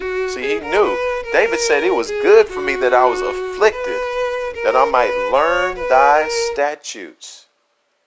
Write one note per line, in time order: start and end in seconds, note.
0.00 0.40 F#4
0.41 0.61 G#4
0.63 0.82 A#4
0.82 1.23 B4
1.23 2.05 A#4
2.06 2.47 G#4
2.49 3.71 F#4
3.71 4.53 B4
4.53 4.92 A#4
4.92 5.33 B4
5.34 5.75 C#5
5.75 6.14 B4
6.14 6.55 A#4